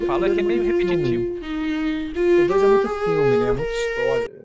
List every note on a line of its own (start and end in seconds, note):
0.00 1.41 F4
1.41 2.12 D#4
2.15 2.49 F4
2.49 2.84 G4
2.84 3.56 G#4
3.57 4.27 A#4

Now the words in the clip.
o falo dois é que é é meio repetitivo. O 2 é muito filme, né? É muita história.